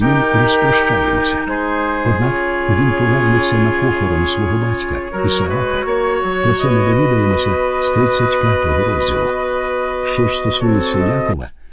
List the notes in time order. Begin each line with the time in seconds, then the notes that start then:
0.00 D#3 D#4 G4 A#4
1.46 G#3 G#4 C5
2.18 C#3 F4 C#5
5.12 F#3 F#4 A#4
5.47 G#3 B4
5.84 A#3 C#5
6.23 F#3
6.58 B3 D#5
6.96 B4
10.59 C4 A4 C#5
10.98 D#5